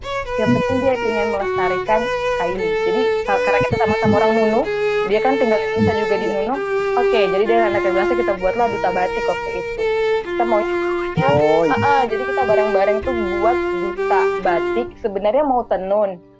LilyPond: \new Staff \with { instrumentName = "violin" } { \time 4/4 \tempo 4 = 129 cis''8 b'4. ais'4 fis'4 | b'4. a'4. b'4 | a'2 gis'4 a'4~ | a'2 g'2 |
f'2 ais'2~ | ais'4 a'4 f'2 | ais'8 a'8 ais'4 g'2 | f'2 g'4 f'4 | }